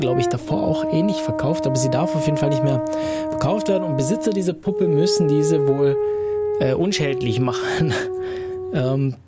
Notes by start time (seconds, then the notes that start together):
0.00 F4
0.38 D#4
4.65 G#4
6.87 F#4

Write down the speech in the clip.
glaube ich, davor auch eh nicht verkauft, aber sie darf auf jeden Fall nicht mehr verkauft werden. Und Besitzer dieser Puppe müssen diese wohl äh, unschädlich machen. ähm,